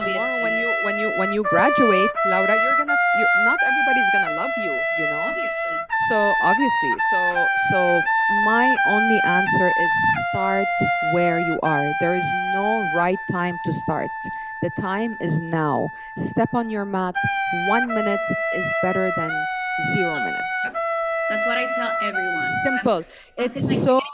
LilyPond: \new Staff \with { instrumentName = "trumpet" } { \time 4/4 \tempo 4 = 84 e''2 d''4 e''4 | f''4 g''4 e''2~ | e''16 a''4 ais''8 a''8 g''4 a''8.~ | a''16 g''4 a''4 f''4.~ f''16~ |
f''16 g''2 a''4.~ a''16~ | a''1 | g''4 e''2 fis''4~ | fis''4 e''2 fis''4 | }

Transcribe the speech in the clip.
tomorrow when you when you when you graduate laura you're gonna you're not everybody's gonna love you you know Obviously. so obviously so so my only answer is start where you are there is no right time to start the time is now step on your mat one minute is better than zero minutes Yep. That's what I tell everyone. Simple I'm it's like, so